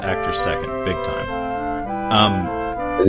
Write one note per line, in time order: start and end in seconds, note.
0.00 0.34 A3
0.00 1.24 G4
0.00 0.60 D5
0.00 0.61 F5
0.36 0.65 B3
0.60 0.93 C4
0.60 1.82 C5
0.60 1.25 E5
0.93 1.23 B3
1.25 1.83 A3
1.25 1.55 C4
1.25 1.86 F5
1.55 1.85 D4
1.83 2.43 G3
1.83 2.76 E4
1.83 2.43 B4
1.83 2.42 G5
2.42 2.74 A3
2.42 2.74 C5
2.42 3.03 F5
2.74 3.04 B3
2.74 3.06 D4
2.74 3.06 D5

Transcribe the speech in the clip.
actor second, big time. Um, is